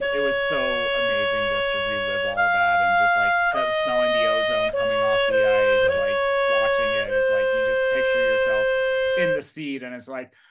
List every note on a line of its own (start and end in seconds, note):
0.00 2.35 C#5
2.36 3.53 F5
3.53 4.71 D#5
4.73 5.30 C#5
5.30 5.88 C5
5.88 7.06 C#5
7.07 9.39 C5